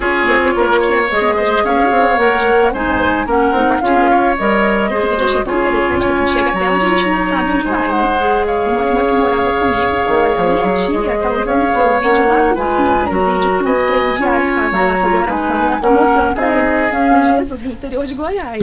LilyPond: <<
  \new Staff \with { instrumentName = "flute" } { \time 4/4 \tempo 4 = 110 cis''2 dis''4 f''4 | fis''4 gis''4 fis''4 f''4 | dis''2 cis''4 gis''4 | ais''2 gis''8 fis''4 f''8~ |
f''1 | dis''4 f''4 fis''4 gis''4 | ais''4 gis''2 ais''4 | gis''4 fis''4 dis''4 f''4 | }
  \new Staff \with { instrumentName = "oboe" } { \time 4/4 gis'4 ais'8 cis''4 c''8 cis''4~ | cis''4 c''4 ais'4 gis'8 cis''8~ | cis''4 c''4 gis'4 cis''4~ | cis''2 c''4. cis''8~ |
cis''1~ | cis''8 c''8 cis''2 b'4 | ais'4 dis''4 cis''2 | b'4 ais'4 gis'2 | }
  \new Staff \with { instrumentName = "clarinet" } { \time 4/4 f'2 gis'2 | ais'4 dis'4 cis'8 dis'8 f'4 | ais'4 gis'8 fis'8 f'2 | fis'8 f'8 dis'2 gis'4~ |
gis'1~ | gis'2 cis'8 dis'8 f'4 | fis'2 f'4 fis'8 f'8 | dis'4 cis'4 dis'4 cis'4 | }
  \new Staff \with { instrumentName = "bassoon" } { \time 4/4 cis'8 c'8 ais4 gis4 cis'8 c'8 | ais4 gis4 ais8 c'8 cis'4 | g4 gis4 cis4 cis'4 | fis2 gis2 |
cis2~ cis8 dis8 f8 fis8 | gis4 cis'8 b8 ais4 gis4 | fis4 b4 cis'4 fis4 | gis4 ais4 c'4 cis'4 | }
>>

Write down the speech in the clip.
E eu percebi que é porque muita gente comentou, muita gente salvou, compartilhou. Esse vídeo eu achei tão interessante que assim, chega até onde a gente não sabe onde vai, né? Uma irmã que morava comigo falou: Olha, a minha tia tá usando o seu vídeo lá no, no presídio com os presidiários, que ela vai lá fazer oração e ela tá mostrando para eles. falei: Jesus, no interior de Goiás.